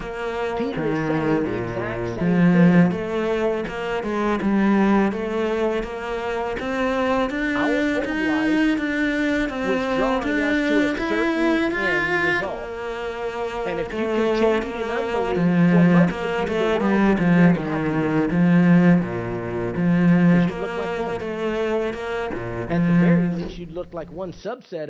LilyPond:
\new Staff \with { instrumentName = "cello" } { \time 4/4 \tempo 4 = 82 ais4 dis4 ais,4 f4 | a4 ais8 gis8 g4 a4 | ais4 c'4 d'4 dis'4 | d'4 c'4 d'4 e'4 |
f'4 ais2 a4 | ais4 f4 ais8 a8 g8 f8 | dis4 f4 ais,4 f4 | ais4 a4 ais8 ais,8 f4 | }